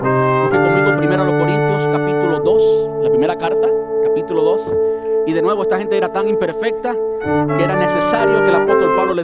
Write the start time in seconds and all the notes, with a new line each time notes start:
0.00 C3 D#4 G4 C5
0.49 D3 D4 F5
0.99 A4 F#5
2.41 A3 C#4 E5
7.20 D3 D4 F#5
7.47 C#4 E5
7.70 F#3 D4 D5
8.18 G3 G4 A#4
8.65 A3 C4 C5
8.92 F#4